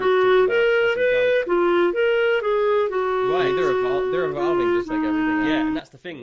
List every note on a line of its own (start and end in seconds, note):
0.00 0.48 F#4
0.48 0.96 A#4
0.96 1.44 B4
1.46 1.93 F4
1.93 2.41 A#4
2.41 2.89 G#4
2.89 4.34 F#4
4.35 4.83 F4
4.84 5.79 D#4